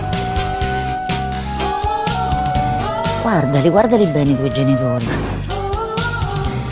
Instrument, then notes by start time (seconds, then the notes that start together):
flute
0.00 F#5
1.43 G#5
2.12 F#5
2.84 E5
4.28 D#5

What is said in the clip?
Guardali, guardali bene i tuoi genitori.